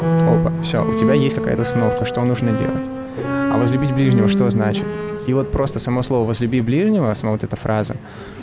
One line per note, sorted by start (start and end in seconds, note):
0.00 0.79 E3
0.79 1.58 A3
1.58 2.37 B3
2.37 3.17 C4
3.21 4.00 C#4
4.00 4.78 G3
4.78 5.58 G#3